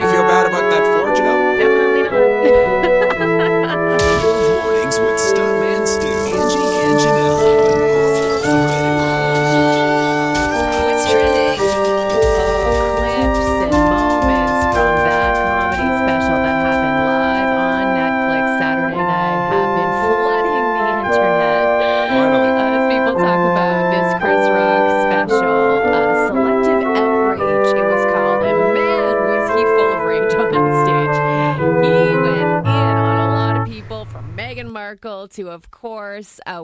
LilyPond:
<<
  \new Staff \with { instrumentName = "trumpet" } { \time 4/4 \tempo 4 = 57 cis''4 d''4 e''4. d''8 | cis''2 d''4 e''4 | fis''2 g''4 ais''4~ | ais''4 a''4 g''2~ |
g''2 a''2 | g''2 a''4 g''4 | f''4 e''4 d''4 e''8 d''8 | c''8 b'8 c''4 b'4 a'4 | }
  \new Staff \with { instrumentName = "horn" } { \time 4/4 a'8 gis'8 fis'4 b'4 a'8 gis'8 | a'1~ | a'2 ais'8 c''8 d''4~ | d''2. c''4~ |
c''2.~ c''8. e''16 | d''4 c''2 b'4 | a'4 g'8 a'8 b'2 | a'2 gis'4 e'4 | }
  \new Staff \with { instrumentName = "trombone" } { \time 4/4 fis'8 e'8 d'8 cis'8 b4 e'4~ | e'2 d'4. cis'8 | d'2. g'4~ | g'4 f'2 e'4~ |
e'2 f'2~ | f'4 e'4 f'8 e'8 d'4 | c'8 d'8 e'8 fis'8 g'8 f'8 e'4~ | e'4 f'8 d'8 b8 c'16 d'16 cis'4 | }
  \new Staff \with { instrumentName = "tuba" } { \time 4/4 fis4 b8 a8 gis8 fis8 e4 | a4 g4 fis8 d8 a4 | d4 d'4 ais8 a8 g8 a8 | ais8 c'8 d'8 c'8 ais4 c'4~ |
c'2 f8 g8 a4 | ais4 c'4 f4 g4 | a8 b8 c'4 g4 gis4 | a4 d4 e4 a,4 | }
>>